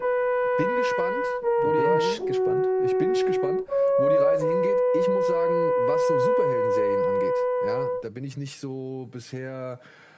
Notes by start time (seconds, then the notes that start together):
0.00 B4
1.42 A#4
2.19 F#4
3.68 C#5
4.39 B4